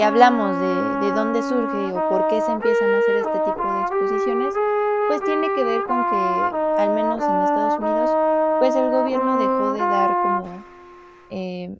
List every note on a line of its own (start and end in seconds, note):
0.00 1.94 C#4
1.94 2.59 D#4
2.61 3.24 A#4
3.24 3.56 D#4
3.58 3.90 F4
3.90 4.54 G4
4.54 5.19 G#4
5.20 5.85 G4
5.88 6.52 F4
6.52 7.17 D#4
7.17 7.81 D4
7.81 9.11 D#4
9.13 9.78 C4
9.78 10.43 F4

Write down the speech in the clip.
hablamos de, de, dónde surge o por qué se empiezan a hacer este tipo de exposiciones, pues tiene que ver con que, al menos en Estados Unidos, pues el gobierno dejó de dar como eh,